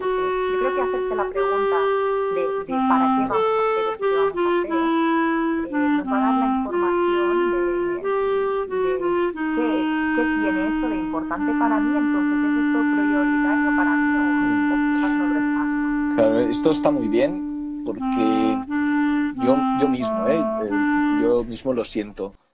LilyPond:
\new Staff \with { instrumentName = "clarinet" } { \time 4/4 \tempo 4 = 90 fis'2 g'2 | c'4 a'4 g'8 f'8 e'4~ | e'8 d'8 c'4 f'2 | g'4 fis'8 f'8 dis'2~ |
dis'4 d'2.~ | d'1~ | d'2. c'4 | d'4 c'4 a4 d'4 | }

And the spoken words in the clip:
a hacer? Yo creo que hacerse la pregunta de, para qué vamos a hacer eso que vamos a hacer eh, nos va a dar la información de, qué, tiene eso de importante para mí. Entonces, ¿es esto prioritario para mí o, o quizás no lo es tanto? Claro, esto está muy bien porque yo, yo mismo, ¿eh? ¿eh? yo mismo lo siento